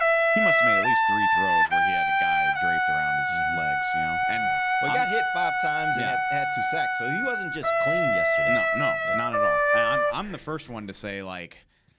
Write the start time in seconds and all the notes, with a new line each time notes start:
0.00 E5
0.83 A5
1.70 G5
2.54 F#5
7.63 E5
9.32 D5